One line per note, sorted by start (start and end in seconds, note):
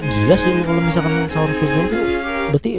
0.00 0.63 G#3
0.00 0.65 D#4
0.00 0.64 C5
0.00 0.64 G#5
0.64 1.28 A#3
0.64 1.28 C#4
0.64 1.27 A#4
0.64 0.96 F5
0.96 1.28 F#5
1.28 1.92 C4
1.28 1.90 D#4
1.28 2.25 G#4
1.28 1.91 G#5
1.90 2.54 C#4
1.90 2.22 F4
1.90 2.54 F5
2.22 2.54 G4
2.22 2.54 A#4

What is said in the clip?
gila sih lu kalau misalkan sahur virtual tuh berarti